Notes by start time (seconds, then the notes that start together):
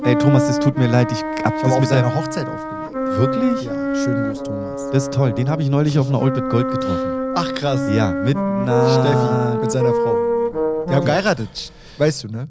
0.00 D4
0.74 D#4
2.91 C4
3.63 C#4
4.34 C#3
6.17 C4
7.61 C#4
8.33 G3
8.67 A#3
9.02 A3
9.78 A#3
10.51 D#3
10.84 F3